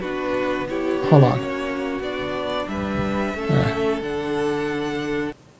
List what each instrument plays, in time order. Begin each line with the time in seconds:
0.00 cello B3, viola D4, violin F#4 B4
0.68 viola E4, violin G4 C#5
1.02 viola D4
1.33 cello A#3, viola C#4, violin F#4
2.00 cello B3, viola D4, violin D5
2.67 cello G3, violin B4 E5
3.34 cello A3, viola C#4, violin A4
4.01 cello D3, viola D4, violin F#5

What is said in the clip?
Hold on.